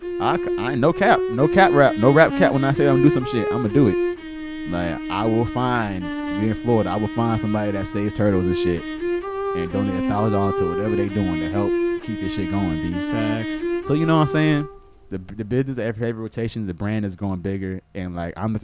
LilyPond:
\new Staff \with { instrumentName = "viola" } { \time 4/4 \tempo 4 = 130 f'2 fis'4 f'4 | dis'4 cis'8 dis'8 f'4 gis'4 | f'4 dis'2.~ | dis'4 d'4 dis'2~ |
dis'2 f'4 dis'8 f'8 | g'4 c'4 g'4. f'8 | dis'4 f'4 dis'2 | d'4 dis'8 f'8 g'2 | }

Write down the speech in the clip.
I, I no cap, no cap rap, no rap cap. When I say I'm gonna do some shit, I'm gonna do it. Like I will find, we in Florida, I will find somebody that saves turtles and shit, and donate a thousand dollars to whatever they doing to help keep this shit going. B. Facts. So you know what I'm saying? The the business every every rotations, the brand is going bigger, and like I'm just